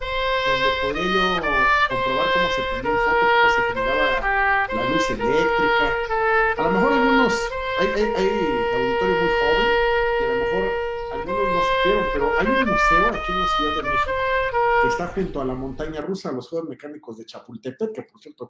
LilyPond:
\new Staff \with { instrumentName = "oboe" } { \time 4/4 \tempo 4 = 128 c''2 dis''4 d''4 | c''2 ais'2 | c''4 g'4 c''4 ais'4~ | ais'4 a'4 ais'2 |
c''4 ais'2.~ | ais'1 | c''2 ais'8 c''8 d''4 | dis''4. d''8 c''4 ais'4 | }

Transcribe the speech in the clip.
donde podría yo comprobar cómo se prendía un foco, cómo se generaba la luz eléctrica. A lo mejor algunos, hay, hay, auditorio muy joven y a lo mejor algunos no supieron, pero hay un museo aquí en la Ciudad de México que está junto a la montaña rusa, los Juegos Mecánicos de Chapultepec, que por cierto